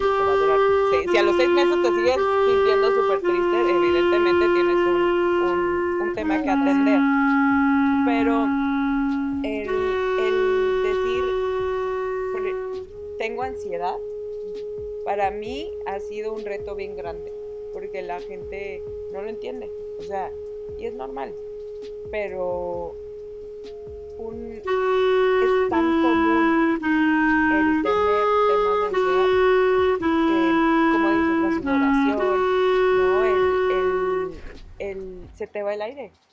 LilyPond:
\new Staff \with { instrumentName = "clarinet" } { \time 4/4 \tempo 4 = 56 g'4 f'4 g'4 f'4~ | f'4.~ f'16 dis'16 cis'2~ | cis'4 fis'2. | gis'1~ |
gis'1~ | gis'2. fis'4 | e'4 dis'4 gis'4 fis'4 | e'4. cis'8 fis'2 | }